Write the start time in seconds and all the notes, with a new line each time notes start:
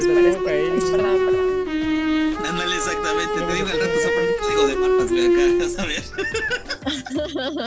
0.00 F4
0.36 F#4
1.66 D#4
2.34 G#4
3.71 A#4
4.39 G#4
4.74 F#4
5.08 F4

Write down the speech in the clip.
se tatuó. Kaeli. Perdón, perdón. Ándale, exactamente. Te digo, al rato se un código de barras, güey, acá, vas a ver.